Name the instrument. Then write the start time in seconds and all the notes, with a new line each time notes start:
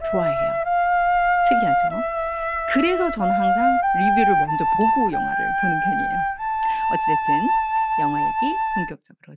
flute
0.00 E5
0.64 F5
1.89 E5
3.18 F5
3.82 G5
4.46 A5
5.11 G5
6.37 A5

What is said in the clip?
좋아해요. 특이하죠? 그래서 저는 항상 리뷰를 먼저 보고 영화를 보는 편이에요. 어찌 됐든 영화 얘기 본격적으로